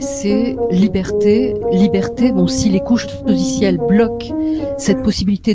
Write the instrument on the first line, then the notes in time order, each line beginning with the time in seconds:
tuba
0.00 C#4
0.29 C4
0.57 A#3
0.78 F#3
1.07 G#3
1.61 A#3
2.16 C4
2.71 C#4
3.23 C4
3.78 A#3
4.29 D#4
4.59 C#4
4.87 C4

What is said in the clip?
c'est liberté. Liberté, bon, si les couches logicielles bloquent cette possibilité